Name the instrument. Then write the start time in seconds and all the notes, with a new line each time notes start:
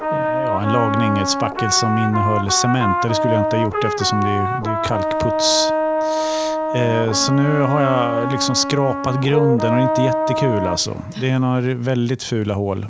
trombone
0.00 D#4
0.62 C#4
1.55 F#4
2.13 F4
2.47 F#4
2.79 F4
3.08 D#4
3.73 G#4
4.00 F#4
4.64 E4
4.91 D#4
7.09 C#4
9.30 A#3
9.57 D#4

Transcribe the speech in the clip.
ja, en lagning, ett spackel som innehöll cement. Det skulle jag inte ha gjort eftersom det är, det är kalkputs. Eh, Så nu har jag liksom skrapat grunden och det är inte jättekul. Alltså. Det är några väldigt fula hål.